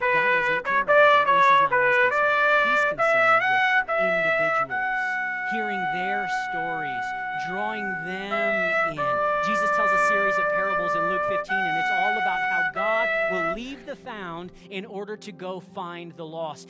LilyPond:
\new Staff \with { instrumentName = "trumpet" } { \time 4/4 \tempo 4 = 141 b'4. cis''8 d''4 cis''4 | b'4 d''2 e''4 | fis''4 e''2 fis''4~ | fis''1~ |
fis''2.~ fis''8 e''8~ | e''4 d''2.~ | d''2. fis''4~ | fis''2 e''2 | }